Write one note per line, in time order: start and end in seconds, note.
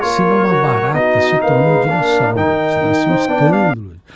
0.00 0.49 A#3
0.00 0.48 F4
0.00 0.95 A#4
0.00 0.93 C#5
0.48 0.92 F#3
0.48 0.94 F#4
0.92 1.39 B3
0.92 1.87 D#4
0.92 1.42 F#4
0.92 1.40 D#5
1.41 1.64 A#3
1.41 1.87 B4
1.41 2.35 F5
1.64 1.86 G#3
1.86 2.32 A#3
1.86 2.36 D4
1.86 3.04 A#4
2.35 2.80 D#3
2.35 3.28 D#4
2.35 3.52 G5
2.80 3.27 D#4
3.07 3.30 C5
3.27 3.74 B3
3.27 3.74 D4
3.27 3.74 D5
3.52 3.74 F5